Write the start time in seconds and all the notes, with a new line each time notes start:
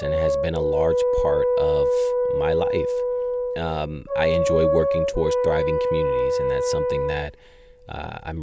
0.00 C#5
0.52 B4
4.07 C#5
5.14 B4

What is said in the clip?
and has been a large part of my life. Um, I enjoy working towards thriving communities, and that's something that uh, I'm